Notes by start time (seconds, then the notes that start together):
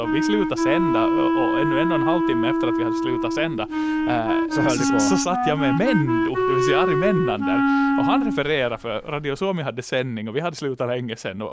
0.00 D#4
0.52 E4
3.68 D#4
4.23 E4
4.47 D#4
4.73 C#4
5.29 B3
5.53 C#4
5.81 D#4
6.04 E4
6.31 F#4
7.36 C#4